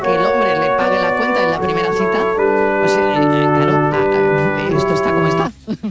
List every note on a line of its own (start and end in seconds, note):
0.00 0.79 A#3
0.00 1.95 F#4
0.00 1.17 C#5
0.00 0.79 C#5
0.79 1.57 B3
0.79 1.57 D5
1.17 1.56 B4
1.57 2.36 F#3
1.57 2.74 A4
1.57 2.37 C#5
1.98 2.35 E4
2.35 3.13 G3
2.35 4.69 D4
2.35 3.15 B4
2.75 3.14 G4
3.13 3.91 D3
3.13 3.94 F#4
3.13 3.92 A4
3.92 4.70 G3
3.92 5.47 G4
3.92 4.70 B4
4.70 5.07 F#3
4.70 5.47 E4
4.70 5.47 C#5
5.07 5.46 E3